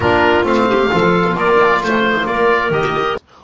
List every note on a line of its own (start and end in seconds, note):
0.00 0.44 A#3
0.00 0.44 D4
0.00 0.68 F4
0.00 0.44 A#4
0.44 0.90 A3
0.44 0.89 C4
0.44 1.37 F5
0.68 0.90 G4
0.90 1.36 F3
0.90 2.71 F4
0.90 1.35 A4
1.35 1.82 A#3
1.35 1.81 A#4
1.35 1.83 D5
1.83 2.25 A3
1.83 2.26 C5
1.83 2.29 C5
2.25 2.70 A#3
2.25 3.18 A#4
2.25 2.72 D5
2.70 3.15 D#3
2.70 3.16 G4
2.70 3.18 D#5